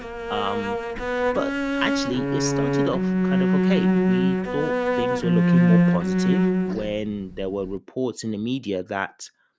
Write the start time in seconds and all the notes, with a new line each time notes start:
0.00 A#3
0.98 B3
1.35 C#4
2.15 C#3
2.92 F#3
4.44 B3
5.23 F3
6.00 F#3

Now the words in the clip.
Um, but actually, it started off kind of okay. We thought things were looking more positive when there were reports in the media that